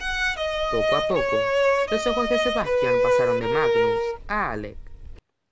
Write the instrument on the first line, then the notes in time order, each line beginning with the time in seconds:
violin
0.00 F#5
0.36 D#5
1.15 C#5
1.87 D#5
2.65 B4
3.40 A#4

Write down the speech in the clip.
Poco a poco, los ojos de Sebastián pasaron de Magnus a Alec.